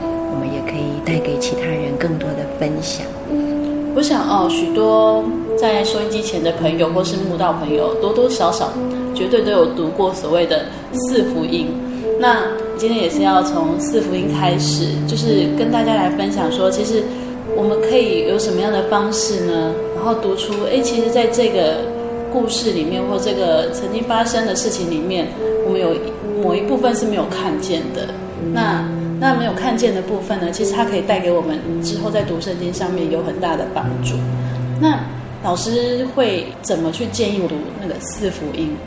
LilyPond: \new Staff \with { instrumentName = "tuba" } { \time 4/4 \tempo 4 = 55 e'4 b4 cis'4 d'4 | e'4 a4 e4 a4 | b4 cis'4 b4 a4 | d'4 d4 d'4 b4 |
a2. ais4~ | ais4 b2~ b16 a8. | gis4 fis4 e4 fis4 | g8 fis8 e8 cis8 fis4 b,4 | }